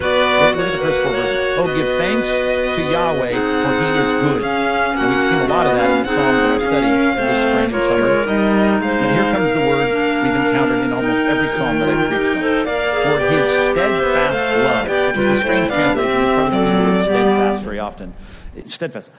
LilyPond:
<<
  \new Staff \with { instrumentName = "violin" } { \time 4/4 \tempo 4 = 109 d''4 fis''2 dis''4~ | dis''2 fis''2 | f''4 fis''4 dis''8 f''8 fis''4 | f''2 cis''4 dis''4 |
f''1 | g''2. f''4 | g''4 e''4 f''4 g''4~ | g''8 f''8 e''4 d''2 | }
  \new Staff \with { instrumentName = "clarinet" } { \time 4/4 b'4 cis''8 b'8 cis''4 b'4~ | b'2 gis'2~ | gis'4 fis'2 gis'4~ | gis'8 ais'8 c''4 ais'2 |
c''4 ais'2.~ | ais'2~ ais'8 c''8 d''4~ | d''4 c''2 d''8 b'8 | c''8 d''8 g'4 a'4 g'4 | }
  \new Staff \with { instrumentName = "clarinet" } { \time 4/4 fis'1~ | fis'2 dis'2 | cis'2 b8 cis'8 dis'4 | cis'4 c'4 f'4 dis'4~ |
dis'2 d'2 | dis'4. f'8 g'8 a'8 ais'8 gis'8 | g'2 a'4 g'8 f'8 | e'8 d'8 c'2 b4 | }
  \new Staff \with { instrumentName = "cello" } { \time 4/4 b4 ais2 b4~ | b2 c'2 | cis'4 ais4 b4 c'4 | cis'4 a4 ais8 gis8 g4 |
gis4 ais2. | dis'4 dis4 dis'4 ais4 | b4 c'8 b8 a4 b8 g8 | a8 b8 c'4 fis4 g4 | }
>>